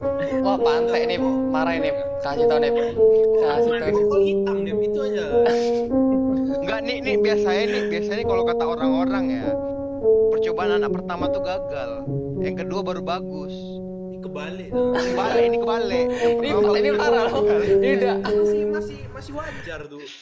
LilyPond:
\new Staff \with { instrumentName = "tuba" } { \time 4/4 \tempo 4 = 102 cis'8 c'8 ais4 c'4 cis'4 | ais4 a4 ais8 gis8 g4 | gis4 ais4 c'4 cis'4 | gis2 ais4 c'4 |
cis'4 a4 gis8 fis8 cis'4~ | cis'8 cis8 fis2.~ | fis4 b4 ais4 b8 ais8 | gis4 ais8 gis8 g4 gis4 | }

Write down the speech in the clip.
wah nih, kok- marahin nih, kasih tau nih, Kok kasih tau kok nih. kok hitam nih? Itu aja. Enggak, nih, nih biasanya nih, biasanya kalau kata orang-orang ya, percobaan anak pertama tuh gagal. Yang kedua baru bagus. Ini kebalik tuh. Kebalik, ini kebalik. Ini, ini parah loh. Ini udah, masih masih masih wajar tuh.